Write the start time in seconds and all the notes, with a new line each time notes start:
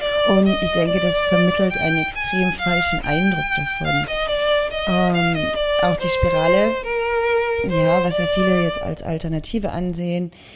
0.00 D5
0.45 D#5
0.86 D5
1.69 G5
2.15 G#5
2.58 F5
3.02 G5
3.84 F5
4.07 D#5
4.27 D5
4.70 D#5
5.14 F5
5.34 D#5
5.55 D5
5.99 C5
6.83 A#4
7.68 C5
8.10 D5